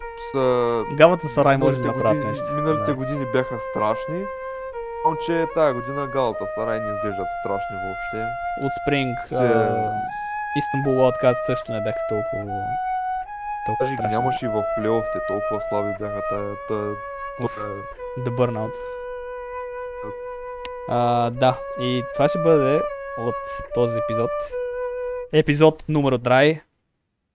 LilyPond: \new Staff \with { instrumentName = "flute" } { \time 4/4 \tempo 4 = 76 ais'2 c''4 d''8. dis''16 | c''2 ais'4 cis''4 | dis''4 f''2~ f''8. fis''16~ | fis''8. gis''4 dis''4 e''4 fis''16~ |
fis''8. gis''4 fis''8 e''8 dis''4 e''16~ | e''16 dis''8 cis''2 b'4~ b'16~ | b'2. cis''4 | d''4 cis''4 d''4 b'4 | }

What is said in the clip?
са... Галата Сарай може да направят години- нещо. Миналите да. години бяха страшни. Само, че тая година Галата Сарай не изглеждат страшни въобще. От Спринг, Те- а, Истанбул Wildcat също не бяха толкова, толкова Даже страшни. нямаше и в плейофите, толкова слаби бяха тая, тая, тая The Burnout. А, да, и това ще бъде от този епизод. Епизод номер драй